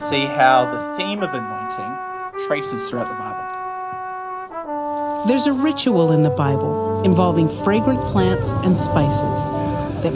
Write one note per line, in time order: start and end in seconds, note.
0.00 1.16 D4
1.18 2.33 F#4
2.33 2.91 G4
2.92 4.50 F#4
4.50 4.65 E4
4.65 5.52 D4
5.56 5.84 C#4
5.84 6.41 B3
6.41 7.56 A3
7.56 8.14 D4
8.16 8.44 A#4
8.44 8.73 C#4
8.76 9.91 D4